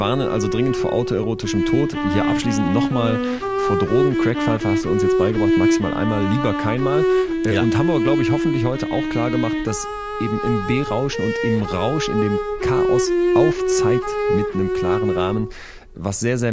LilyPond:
\new Staff \with { instrumentName = "viola" } { \time 4/4 \tempo 4 = 124 fis'2. e'4 | d'4 cis'4 b4 g'4 | fis'8 e'8 d'8 e'8 fis'4 e'4 | d'2 fis'4 e'4~ |
e'2 dis'2 | gis'2. ais'4 | gis'2 fis'4 f'4 | fis'4 gis'4 fis'2 | }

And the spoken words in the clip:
warnen also dringend vor autoerotischem Tod. Hier abschließend nochmal vor Drogen. Crackpfeife hast du uns jetzt beigebracht, maximal einmal, lieber keinmal. Äh, ja. Und haben aber, glaube ich, hoffentlich heute auch klar gemacht, dass eben im B-Rauschen und im Rausch, in dem Chaos auf Zeit mit einem klaren Rahmen, was sehr, sehr